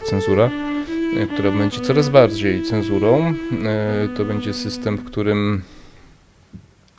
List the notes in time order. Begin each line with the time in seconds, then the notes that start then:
0.00 A4
0.44 D4
0.87 E4
1.28 D4
1.70 B3
2.13 E4
3.84 B3